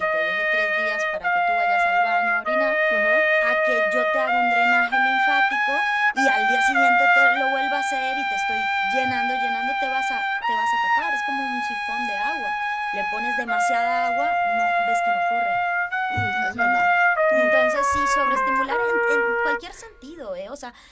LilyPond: \new Staff \with { instrumentName = "trumpet" } { \time 4/4 \tempo 4 = 98 dis''2 f''2 | dis''2. f''4 | g''4 gis''4 g''4 f''4 | g''1~ |
g''4 ais''4 gis''2~ | gis''2 f''2~ | f''2 fis''4 f''4 | dis''4 cis''4 c''8 ais'4. | }